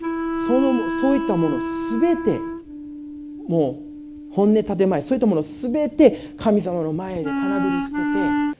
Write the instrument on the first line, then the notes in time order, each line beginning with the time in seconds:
clarinet
0.00 E4
2.61 D4
7.21 C#4
7.90 D4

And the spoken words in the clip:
そのそういったもの全てもう本音建前そういったもの全て神様の前でかなぐり捨てて